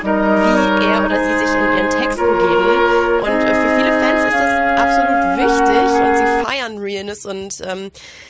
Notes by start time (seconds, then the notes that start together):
0.00 G3 D#4 A#4 D#5
0.55 C#5
1.08 G#3 G#4 C5
2.15 A#3 F4 A#4 C#5
3.23 C4 D#4 G#4 D#5
4.31 C#4 F5
5.35 A#3 F#4 F#5
5.92 G#4